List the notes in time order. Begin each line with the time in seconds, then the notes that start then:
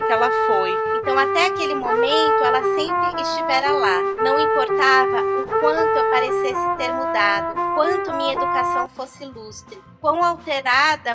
0.00 A4
1.03 G4
1.87 A4
1.96 A#4
2.10 A4
2.60 G4
2.87 F4
3.13 E4
3.64 G4
4.17 A4
4.67 G4
5.50 A4
5.61 A#4
5.76 A4
6.27 G4
6.53 F4
6.77 E4
7.55 F4
7.82 G4
8.08 E4
8.36 F4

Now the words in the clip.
que ela foi. Então até aquele momento ela sempre estivera lá. Não importava o quanto eu parecesse ter mudado, quanto minha educação fosse lustre, quão alterada